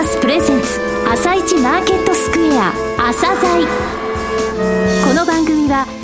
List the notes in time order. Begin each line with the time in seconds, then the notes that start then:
0.00 A3 C#5
0.37 D5
0.64 G#3 E4 B4
1.30 A3 A4 C#5
3.21 G#3 B4
3.89 A3 A4 C#5
4.50 F#3 A3
4.57 D#5